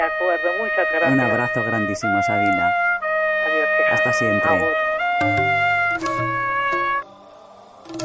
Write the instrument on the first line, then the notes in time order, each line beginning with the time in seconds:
trumpet
0.00 D#5
2.01 F5
3.01 D#5
4.98 F5
6.02 C#5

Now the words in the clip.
acuerdo, muchas gracias. Un abrazo grandísimo, Sabina. Adiós, hija. Hasta siempre. Agur.